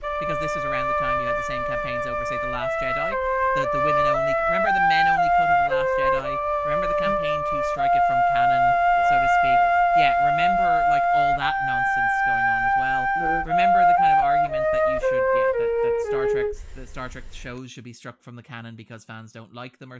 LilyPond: \new Staff \with { instrumentName = "flute" } { \time 4/4 \tempo 4 = 116 d''1~ | d''4 e''4 c''4 d''4 | e''4 g''4 f''4 c''4 | d''2. f''4~ |
f''1~ | f''2 g''2~ | g''2 f''4 g''8 f''8 | dis''4 c''4 ais'4 gis'4 | }